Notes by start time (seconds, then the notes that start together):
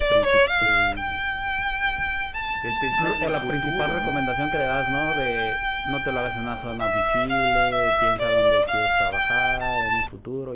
0.00 D5
0.23 C#5
0.47 F5
0.96 G5
2.33 A5
3.27 G5
6.79 E5
7.29 F5
7.71 E5
8.18 D5
8.67 F5
9.12 G5
9.60 A5